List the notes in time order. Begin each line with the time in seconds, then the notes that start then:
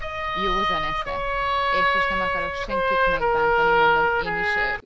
0.00 D#5
1.05 C#5
2.69 C5
3.19 A#4
4.24 G#4